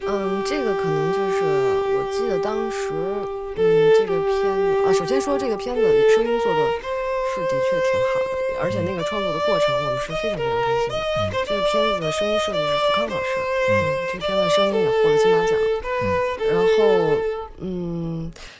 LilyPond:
\new Staff \with { instrumentName = "violin" } { \time 4/4 \tempo 4 = 110 g'1~ | g'2~ g'8 a'4 g'8~ | g'2~ g'8 a'4 ais'8~ | ais'8 c''2.~ c''8~ |
c''8 d''2 dis''8 ais'4 | dis''8. c''16 d''4 dis''4 d''4 | c''2 d''4 a'4~ | a'4 b'4 a'2 | }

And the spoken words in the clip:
嗯，这个可能就是我记得当时，嗯，这个片子啊，首先说这个片子声音做的是的确挺好的，而且那个创作的过程我们是非常非常开心的。嗯，这个片子的声音设计是福康老师，嗯这个片子的声音也获了金马奖。嗯，然后嗯，